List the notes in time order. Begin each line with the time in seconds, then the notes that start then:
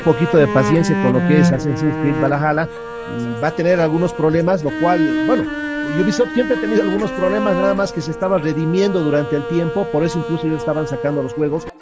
0.00 A#3
0.37 G#3
0.77 G3
1.14 F3
1.55 D#3
2.34 A#3
4.68 D#4
5.44 D4
6.21 D#4
7.02 C4
7.77 A#3